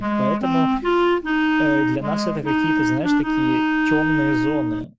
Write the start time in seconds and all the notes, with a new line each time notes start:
0.01 G#3
0.40 C4
0.81 F4
1.22 D#4
1.99 G#3
2.43 D#4
3.01 D4
3.22 D#4